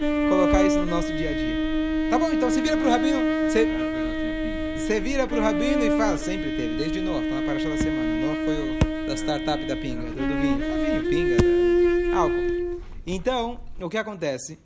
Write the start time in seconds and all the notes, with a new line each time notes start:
0.00 D4
0.86 D#4
5.30 D4
6.20 D#4
10.17 C#4
10.59 D#4
11.03 F4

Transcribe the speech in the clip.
colocar isso no nosso dia a dia. Tá bom, então você vira para o rabino. Você, época já tinha pinga. É você vira para o rabino e fala: Sempre teve, desde Noor, está na paraxá da semana. Noor foi o da startup da pinga, do, do vinho. É vinho, pinga, é álcool. Então, o que acontece?